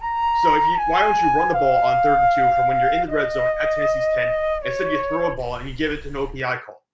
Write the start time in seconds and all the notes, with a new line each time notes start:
0.00 A#5
0.77 G#5
1.52 F5
3.07 D#5
4.61 C#5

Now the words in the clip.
So if you why don't you run the ball on third and two from when you're in the red zone at Tennessee's ten instead you throw a ball and you give it an OPI call?